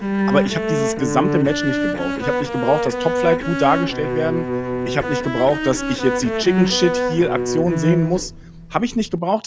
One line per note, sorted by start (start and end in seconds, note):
0.00 0.49 G3
0.49 0.97 A3
0.97 1.45 D3
1.48 1.97 D4
1.98 2.20 C#4
2.20 2.44 B3
2.44 2.90 A#3
2.90 3.39 B3
3.41 3.90 C#4
3.90 4.99 B2
5.02 5.24 B3
5.24 5.48 E4
5.50 5.74 D#4
5.76 5.98 C#4
5.98 6.23 B3
6.24 6.45 A3
6.45 6.69 F#3
6.69 7.18 B3
7.19 7.66 B2
7.66 8.15 E3